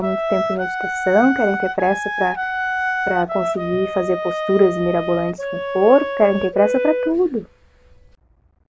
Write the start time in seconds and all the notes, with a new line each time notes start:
0.00 E5
0.57 F#5
1.77 G#5
2.35 F#5
3.28 E5
3.56 D#5
5.38 C#5
6.53 B4